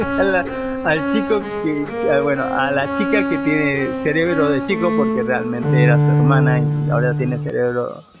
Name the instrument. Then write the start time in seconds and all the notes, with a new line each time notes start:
double bass
0.00 C#4
0.48 C4
0.94 C#4
1.40 G#3
1.88 A#3
2.34 C4
2.81 C#4
3.77 C4
4.26 C#4
4.70 A3
5.63 D3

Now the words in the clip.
al chico que a- bueno a la chica que tiene cerebro de chico porque realmente era su hermana y ahora tiene cerebro